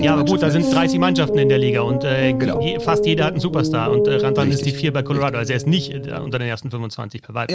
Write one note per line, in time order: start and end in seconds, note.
0.00 0.61 D4
0.61 1.24 C4
1.26 1.88 G#3
1.88 2.20 C#4
2.20 2.52 C4
2.53 2.85 A#3
2.85 3.17 G#3
3.17 3.49 F#3
3.49 3.81 D#3
3.83 4.44 G#3
4.44 6.35 C#3